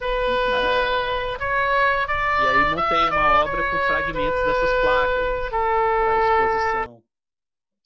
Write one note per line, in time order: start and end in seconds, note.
0.01 1.39 B4
1.39 2.07 C#5
2.07 2.76 D5
2.76 3.10 E5
3.10 3.45 D5
3.45 4.13 C#5
4.14 5.51 B4
5.51 6.86 A4